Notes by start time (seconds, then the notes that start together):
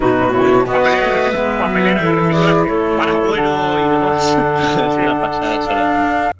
0.00 B2 D#4 F#4 B4
0.31 E4 C#5
0.64 B3 F#4 B4 D#5
1.00 A3
1.32 G#3 B3 E5
1.64 F#3
1.99 E3 E4 A4
2.32 G#4 D5
2.66 A3 A4 C#5
3.33 D3 D4 F#5
5.64 D4 F5